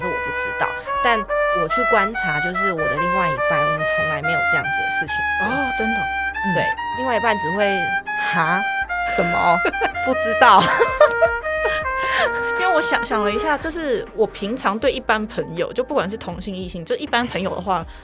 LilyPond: \new Staff \with { instrumentName = "trumpet" } { \time 4/4 \tempo 4 = 142 b'2 cis''4 d''4 | e''4 fis''4 e''8 d''8 c''4 | d''4 dis''4 f''4 g''4 | gis''4 g''2 a''4 |
ais''2 g''4 gis''4 | g''4 f''2 g''8 f''8 | dis''4 c''4 ais'4 dis''4 | c''4 ais'2 gis'4 | }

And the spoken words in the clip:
这我不知道。但我去观察，就是我的另外一半，我们从来没有这样子的事情哦，真的。对，另外一半只会哈什么不知道。因为我想想了一下，就是我平常对一般朋友，就不管是同性异性，就一般朋友的话，